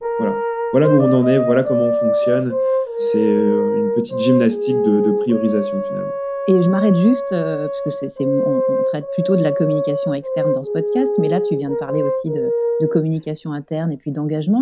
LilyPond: \new Staff \with { instrumentName = "horn" } { \time 4/4 \tempo 4 = 147 ais'2 c''8 d''8 dis''4 | d''2 c''4 ais'4~ | ais'2 c''4 gis'4~ | gis'4 cis''2.~ |
cis''1 | c''2 cis''2~ | cis''4 c''4 gis'2~ | gis'8 ais'8 c''4 ais'2 | }